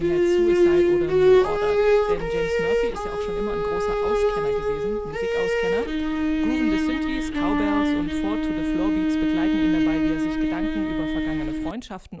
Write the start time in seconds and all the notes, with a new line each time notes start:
0.01 F4
1.08 F#4
1.44 G#4
2.20 A#4
2.94 G#4
5.14 A#4
5.85 D#4
7.33 D4
8.06 D#4